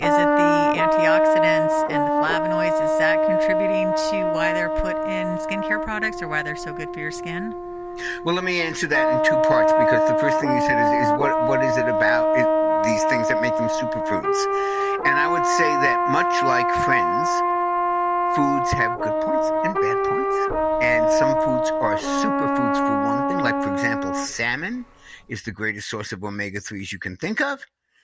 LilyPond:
\new Staff \with { instrumentName = "trombone" } { \time 4/4 \tempo 4 = 79 d'4 dis'4. d'8 dis'4~ | dis'2.~ dis'8. f'16~ | f'2.~ f'8. dis'16~ | dis'4.~ dis'16 d'4 dis'4~ dis'16~ |
dis'2~ dis'8. g'4 f'16~ | f'1~ | f'4 dis'4 g'4 dis'4~ | dis'4 cis'2. | }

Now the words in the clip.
Is it the antioxidants and the flavonoids? Is that contributing to why they're put in skincare products or why they're so good for your skin? Well, let me answer that in two parts because the first thing you said is, is what, what is it about it, these things that make them superfoods? And I would say that much like friends, foods have good points and bad points. And some foods are superfoods for one thing. Like, for example, salmon is the greatest source of omega 3s you can think of.